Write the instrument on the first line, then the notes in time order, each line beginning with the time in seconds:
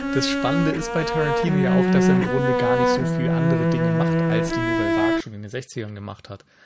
cello
0.00 C#4
0.76 A#3
1.47 F#3
2.25 B3
3.00 E3
4.48 E4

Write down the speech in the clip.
das Spannende ist bei Tarantino ja auch, dass er im Grunde gar nicht so viel andere Dinge macht, als die Nouvelle Vague schon in den 60ern gemacht hat.